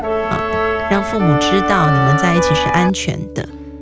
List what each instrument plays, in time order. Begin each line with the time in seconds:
0.00 bassoon A3, clarinet A4, oboe C#5, flute E5
1.17 bassoon D4, oboe D5, flute F#5
1.78 bassoon C#4
2.32 bassoon B3, clarinet B4, flute G#5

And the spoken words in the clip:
啊，让父母知道你们在一起是安全的。